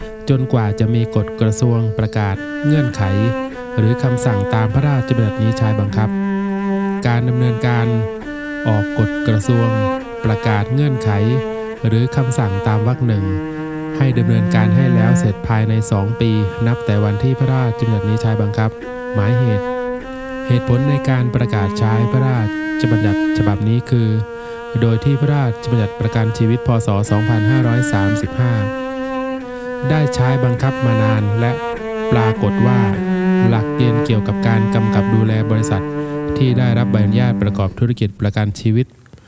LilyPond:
\new Staff \with { instrumentName = "cello" } { \time 4/4 \tempo 4 = 51 a2 d'8 c'8 b4 | c'4 g4 a4 d'4 | c'8 ais8 a4 ais4 dis4 | f4 ais2. |
b4 c'4 gis4 dis'4 | ais2. dis'8 d'8 | c'4 b4 c'8 ais8 a8 g8 | fis8 d8 g4 d4 g,4 | }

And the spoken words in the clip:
จนกว่าจะมีกฎกระทรวงประกาศ เงื่อนไขหรือคำสั่งตามพระราชบัญญัตินี้ใช้บังคับการดำเนินการออกกฎกระทรวงประกาศเงื่อนไขหรือคำสั่งตามวรรคหนึ่ง ให้ดำเนินการให้แล้วเสร็จภายใน 2 ปี นับแต่วันที่พระราชบัญญัตินี้ใช้บังคับหมายเหตุเหตุผลในการประกาศใช้พระราชบัญญัติฉบับนี้คือโดยที่พระราชบัญญัติประกันชีวิตพศ 2535 ได้ใช้บังคับมานานและ ปรากฏว่าหลักเกณฑ์เกี่ยวกับการกำกับดูแลบริษัทที่ได้รับใบอนุญาตประกอบธุรกิจประกันชีวิต